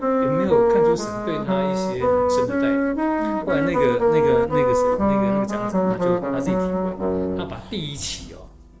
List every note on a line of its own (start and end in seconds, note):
0.00 0.48 C4
0.48 0.96 A#3
0.96 1.46 G#3
1.46 1.96 F#3
2.00 2.47 B3
2.47 2.95 C#4
2.95 3.45 D#4
3.46 3.71 C#4
3.73 3.98 B3
3.98 4.48 A#3
4.49 4.97 B3
4.97 5.47 G3
5.47 5.72 G#3
5.72 5.97 F#3
5.98 6.20 F3
6.20 6.45 C#3
6.45 6.95 F#3
6.98 7.48 F#2